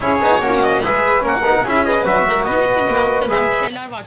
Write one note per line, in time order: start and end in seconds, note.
0.00 0.20 C#4
0.00 0.19 E4
0.00 0.40 G#4
0.00 0.62 C#5
0.20 0.40 B3
0.20 0.42 D#4
0.40 0.82 A#3
0.40 0.83 C#4
0.40 0.81 F#4
0.62 0.82 D#5
0.84 1.22 G#3
0.84 1.20 G#4
0.84 1.23 B4
0.84 1.26 E5
1.20 1.42 A#3
1.20 1.40 C#4
1.20 1.64 A#4
1.26 1.67 F#5
1.42 1.63 B3
1.42 1.65 D#4
1.64 2.04 C#4
1.64 1.85 E4
1.64 1.84 G#4
1.64 1.85 E5
1.85 2.04 G#4
1.85 2.26 B4
1.85 2.05 D#5
2.04 2.45 F#3
2.04 3.28 F#4
2.04 2.44 E5
2.28 2.46 A#4
2.44 2.86 B3
2.44 3.68 B4
2.44 3.26 D#5
2.88 3.27 A#3
3.27 3.68 G#3
3.27 3.68 G#4
3.27 3.68 E5